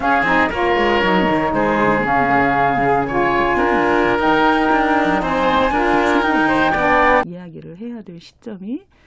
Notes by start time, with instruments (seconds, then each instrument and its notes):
0.00 cello C#4, saxophone C#4, oboe G#4, flute F5
0.22 cello C4, saxophone D#4, flute D#5
0.49 cello A#3, saxophone F4, oboe A#4, flute C#5
0.76 cello G#3
1.02 cello F#3, saxophone D#4
1.29 cello D#3
1.53 cello G#3, oboe G#4, flute C5
2.01 cello C#3, saxophone C#4, flute F5
2.83 saxophone G#4
3.02 oboe C#5, flute G#5
3.09 saxophone F4
3.55 cello D4, oboe A#4
4.18 saxophone D#4, cello D#4, flute G5
4.72 cello D4
5.22 cello C4, oboe C5, flute G#5
5.70 cello D4, saxophone F4, oboe A#4
6.21 cello D#4, saxophone D#4, flute G5
6.48 oboe C5
6.71 cello B3, saxophone D4, oboe D5